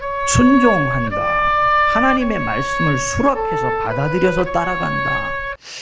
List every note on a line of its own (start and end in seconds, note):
0.00 1.10 C#5
1.10 2.19 D5
2.19 3.30 C#5
3.34 3.89 A4
3.89 4.44 B4
4.44 5.56 C#5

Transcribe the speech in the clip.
순종한다. 하나님의 말씀을 수락해서 받아들여서 따라간다.